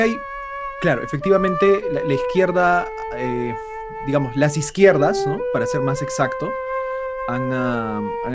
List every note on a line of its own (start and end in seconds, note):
0.00 1.19 C#5
1.20 1.80 D5
1.81 2.34 B4
2.34 4.72 A4
4.77 5.36 G4
5.36 5.94 B4
5.94 7.72 C5
7.72 8.31 A#4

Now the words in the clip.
hay, claro, efectivamente, la, izquierda, eh, digamos, las izquierdas, ¿no? Para ser más exacto, han, ah, han,